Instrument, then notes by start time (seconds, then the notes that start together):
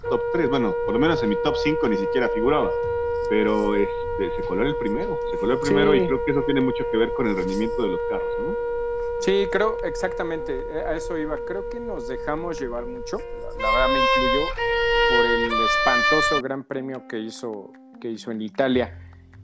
oboe
0.03 A#4
13.59 C5
14.57 A#4
15.49 D5